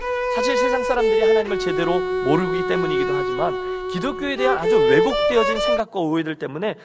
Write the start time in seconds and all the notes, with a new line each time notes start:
0.00 B4
0.96 A4
1.47 F#4
4.35 G4
4.63 A4
5.09 D5
5.34 C#5
5.55 D5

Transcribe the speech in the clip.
사실 세상 사람들이 하나님을 제대로 모르기 때문이기도 하지만 기독교에 대한 아주 왜곡되어진 생각과 오해들 때문에